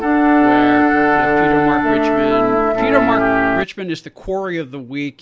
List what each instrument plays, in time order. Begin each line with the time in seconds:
0.00 bassoon D4, clarinet D4, oboe A4, flute F#5
0.92 bassoon D3
1.83 bassoon A3, flute E5
2.29 oboe E4
2.73 bassoon A2, clarinet C#4, oboe A4
3.19 oboe G4